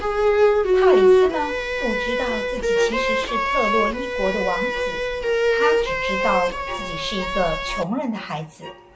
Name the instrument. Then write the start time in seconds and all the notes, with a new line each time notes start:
viola
0.00 G#4
0.64 F#4
1.30 B4
2.62 A#4
2.92 C5
3.27 C#5
3.92 B4
5.23 A#4
5.85 C5
6.52 C#5